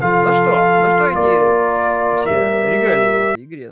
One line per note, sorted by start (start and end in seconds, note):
0.00 1.14 F3
0.00 2.27 F4
0.00 1.14 A4
0.00 1.13 F5
1.14 2.28 A#3
1.14 3.35 A#4
1.14 2.25 D5
2.25 3.35 G3
2.25 3.35 G4
2.25 3.35 E5